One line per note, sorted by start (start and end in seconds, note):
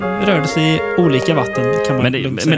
0.00 0.25 C#4
0.00 0.48 G#4
0.00 1.51 C#5
0.00 1.01 F5
0.25 0.50 C4
0.48 0.76 A#3
0.48 1.50 A#4
0.76 1.01 G#3
1.02 1.53 G3
1.02 2.01 D#5
1.52 2.01 G#3
1.52 2.01 G#4
1.52 2.01 C5